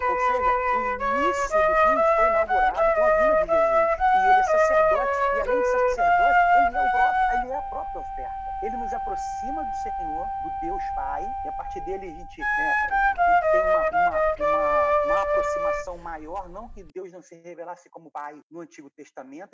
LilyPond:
\new Staff \with { instrumentName = "flute" } { \time 4/4 \tempo 4 = 121 b'2 cis''4 dis''4 | e''4 fis''8 e''8 dis''4 e''4 | fis''4 dis''4 cis''4 b'4 | f''4. fis''4. g''4~ |
g''1~ | g''1~ | g''4 gis''4 g''8 f''8 dis''4 | f''8 dis''8 d''2. | }